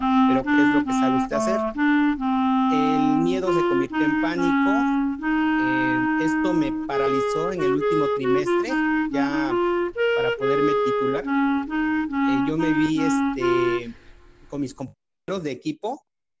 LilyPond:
\new Staff \with { instrumentName = "clarinet" } { \time 4/4 \tempo 4 = 139 c'4 d'4 c'4 a4 | d'4 c'2. | f'4 dis'4 cis'2 | dis'1 |
gis'4. fis'8 gis'4 fis'8 f'8 | dis'4 cis'8 dis'8 f'4 ais'4 | gis'2 cis'4 dis'4 | cis'4 dis'4 cis'4 f'4 | }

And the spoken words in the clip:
pero ¿qué es lo que sabe usted hacer? El miedo se convirtió en pánico, eh, esto me paralizó en el último trimestre, ya para poderme titular. Eh, yo me vi este, con mis compañeros de equipo